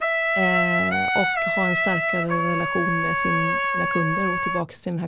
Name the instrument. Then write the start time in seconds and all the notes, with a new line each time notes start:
trumpet
0.00 E5
0.91 F#5
1.36 E5
2.29 C#5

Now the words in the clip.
eh, och ha en starkare relation med sin, sina kunder och tillbaka till den här